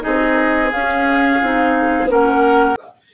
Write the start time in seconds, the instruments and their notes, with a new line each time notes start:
0.00 bassoon C4, clarinet D#4, oboe G#4, flute D#5
0.71 bassoon C#4, clarinet C#4, flute F5
1.41 bassoon C4, clarinet D#4
2.08 bassoon A#3, clarinet C#4, oboe A#4, flute F#5